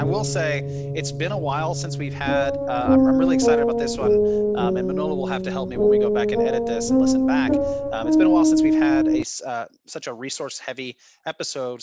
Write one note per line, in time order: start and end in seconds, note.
0.00 2.26 C#3
2.26 2.84 C#4
2.86 3.41 C4
3.41 3.99 A#3
4.01 4.58 G#3
4.58 5.74 F#3
5.77 6.34 G#3
6.34 6.89 A#3
6.89 7.46 C4
7.48 8.03 C#4
8.03 9.19 D#4